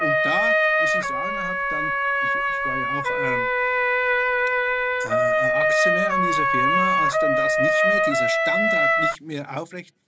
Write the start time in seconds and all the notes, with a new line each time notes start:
0.00 D#5
1.02 C#5
3.04 B4
5.09 D#5
6.09 C#5
7.12 D#5
8.10 E5